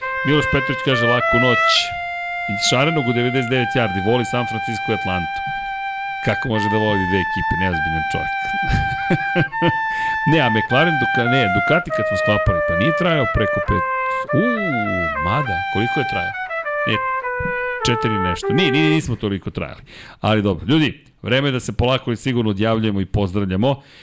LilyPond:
\new Staff \with { instrumentName = "trumpet" } { \time 4/4 \tempo 4 = 101 c''4. d''8 e''4 f''4~ | f''2 g''2~ | g''2. a''4~ | a''4 g''2. |
a''2 g''4 f''4 | dis''4 d''4 e''8 d''8 c''4 | d''8 e''16 f''16 e''8 c''8 g''4. fis''16 e''16 | d''8 c''8 b'4 a'4 g'4 | }